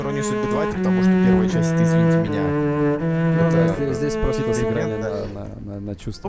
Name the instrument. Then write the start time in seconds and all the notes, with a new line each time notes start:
cello
0.00 G#3
0.74 F#3
1.52 E3
2.27 D3
2.99 E3
3.75 A3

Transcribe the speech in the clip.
«Ирония судьбы 2» это потому, что первая часть, это, извините меня, ну это да, здесь, здесь просто сыграли на, на, на, на чувство.